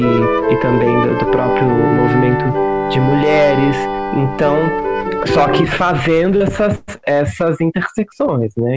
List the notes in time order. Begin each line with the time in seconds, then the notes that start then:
0.00 G#3 E4 B4 E5
0.20 D5
0.41 A3 A4 C5
0.68 G3
0.84 F#3 D4 D5
1.08 C5
1.23 G3 G4 B4
1.67 D3 F#4 A4
2.51 G3 G4 B4
4.40 F#3 A4
4.82 G3 B4
5.04 F#3 A4
5.24 E3 G4 B4
5.44 D3 F#4 C5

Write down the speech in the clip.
e, e também do, do próprio movimento de mulheres. Então, só que fazendo essas, essas intersecções, né?